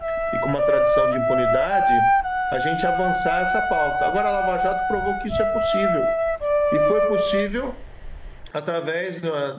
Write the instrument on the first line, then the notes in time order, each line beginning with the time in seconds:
flute
0.00 E5
0.56 D5
1.11 E5
1.69 G5
2.22 F#5
5.28 E5
6.39 D5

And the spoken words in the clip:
e com uma tradição de impunidade a gente avançar essa pauta. Agora a Lava Jato provou que isso é possível. E foi possível através